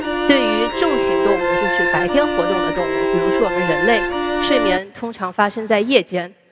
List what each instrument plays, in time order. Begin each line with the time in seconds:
0.00 cello D4, horn F4, violin D5, oboe A#5
0.70 cello E4, horn G4, violin C5
1.38 horn F4, cello F4, oboe A5
2.07 cello D4, violin D5, oboe A#5
2.76 cello E4, horn G4, violin C5
3.43 horn F4, cello F4, oboe A5
4.09 cello D4, violin D5, oboe A#5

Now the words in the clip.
对于昼行动物，就是白天活动的动物，比如说我们人类，睡眠通常发生在夜间；